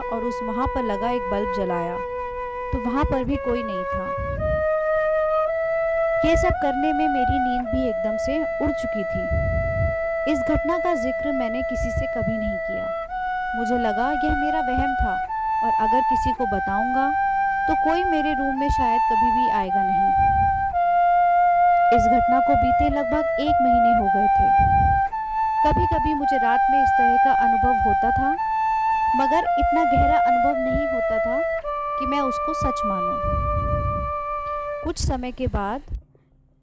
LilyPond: \new Staff \with { instrumentName = "flute" } { \time 4/4 \tempo 4 = 55 b'2. cis''4 | dis''4 e''4 fis''4 e''4~ | e''1 | fis''2 a''4 g''4~ |
g''4 a''4 g''4 f''4~ | f''4 e''8 f''8 g''4 a''4 | g''2 a''4 f''4 | e''4 d''2. | }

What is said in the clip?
और उस वहाँ पर लगा एक बल्ब जलाया। तो वहाँ पर भी कोई नहीं था। ये सब करने में मेरी नींद भी एकदम से उड़ चुकी थी। इस घटना का ज़िक्र मैंने किसी से कभी नहीं किया। मुझे लगा, यह मेरा वहम था और अगर किसी को बताऊँगा तो कोई मेरे रूम में शायद कभी भी आएगा नहीं। इस घटना को बीते लगभग एक महीने हो गए थे। कभी कभी मुझे रात में इस तरह का अनुभव होता था मगर इतना गहरा अनुभव नहीं होता था कि मैं उसको सच मानूं। कुछ समय के बाद,